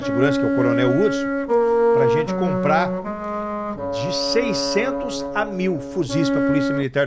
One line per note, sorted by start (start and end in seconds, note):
0.00 1.48 C#4
1.48 2.24 A#3
2.26 3.02 F#3
3.03 3.76 G#3
3.76 6.03 C#3
6.08 6.83 C#4